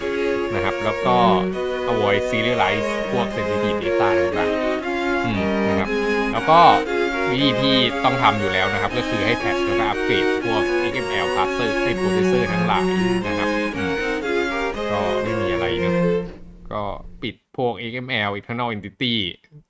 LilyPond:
<<
  \new Staff \with { instrumentName = "violin" } { \time 4/4 \tempo 4 = 118 cis''2. dis''4~ | dis''2.~ dis''8 cis''8~ | cis''8 dis''4 f''4 dis''4 gis''8~ | gis''8 fis''4 f''4 dis''4 f''8~ |
f''8 fis''4 gis''2 fis''8~ | fis''8 gis''4 ais''4 gis''4 ais''8 | gis''4 ais''4 gis''4 fis''4 | f''4 dis''4 cis''4 c''4 | }
  \new Staff \with { instrumentName = "violin" } { \time 4/4 gis'4 ais'2 b'4~ | b'8 cis''2 c''4 ais'8~ | ais'8 gis'8 fis'8 f'4 ais'4 gis'8~ | gis'8 ais'4 gis'8 ais'8 c''4 cis''8~ |
cis''4. dis''4 cis''4 ais'8~ | ais'8 cis''2.~ cis''8~ | cis''2 c''4 ais'4 | gis'8 ais'8 c''4. ais'4 a'8 | }
  \new Staff \with { instrumentName = "viola" } { \time 4/4 f'2 fis'2~ | fis'4 ais'4. gis'4 f'8~ | f'8 dis'4 cis'2 c'8~ | c'8 cis'8 dis'8 f'8 fis'8 gis'4.~ |
gis'8 ais'4 dis'4 f'4 fis'8~ | fis'8 f'4 fis'4. f'8 fis'8~ | fis'8 gis'8 fis'8 f'8 dis'4 cis'8 dis'8 | f'8 g'8 gis'8 fis'8 f'2 | }
  \new Staff \with { instrumentName = "cello" } { \time 4/4 cis'4 ais4 fis4 b4~ | b4 ais8 gis8 g8 gis4 ais8~ | ais8 c'4 cis'4 g4 gis8~ | gis8 ais8 c'8 cis'4 gis4 cis'8~ |
cis'8 ais4 c'4 cis'4 dis'8~ | dis'8 cis'8 b8 ais8 b8 cis'4 fis8~ | fis8 f8 fis4 gis4 ais8 c'8 | cis'4 gis4 ais8 ais,8 f4 | }
>>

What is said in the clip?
นะครับ แล้วก็ avoid serialize พวก sensitive data ต่างๆ อืมนะครับ แล้วก็ วิธีที่ต้องทำอยู่แล้วนะครับ ก็คือให้ patch แล้วก็อัปเกรดพวก XML parser ไอ้ processor ทั้งหลาย นะครับ อืมก็ไม่มีอะไรเนอะก็ ปิดพวก XML internal entity